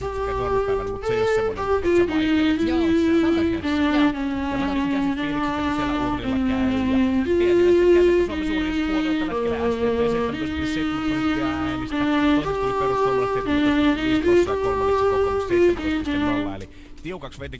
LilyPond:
\new Staff \with { instrumentName = "viola" } { \time 4/4 \tempo 4 = 116 g'2 a'4 g'8 f'8 | dis'4 e'2 d'4 | cis'2 d'2 | c'2 f'2 |
dis'2 ais2 | dis'2. d'4 | g'2 d'4 dis'8 f'8 | g'2 f'8 dis'8 d'4 | }